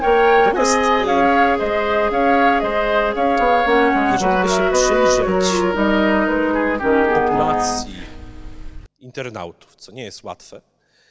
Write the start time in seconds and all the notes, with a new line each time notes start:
0.00 A#3 A#4 C#5 G5
0.53 C4 G#4 D#5 G#5
1.05 C#4 C#5 F5
1.58 G#3 C5 D#5
2.10 C#4 C#5 F5
2.59 G#3 C5 D#5
3.15 C#4 C#5 F5
3.38 B3
3.65 A#3 C#4 F#5
3.94 G#3
4.19 F#3 F#4 B4
4.45 A#4 E5
4.70 B3 B4 D#5
5.22 F#3 A#4 C#5
5.50 F4
5.73 G3 D#4 D#5
6.27 G#3 B4
6.53 G#4
6.78 D#3 C#4 G4 A#4
7.04 B3 G#4
7.31 G#2 D#4